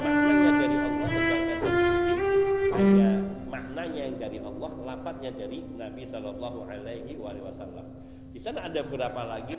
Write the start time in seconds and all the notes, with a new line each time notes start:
0.00 D4
1.07 E4
1.65 F4
2.17 G4
2.75 G3
3.29 C4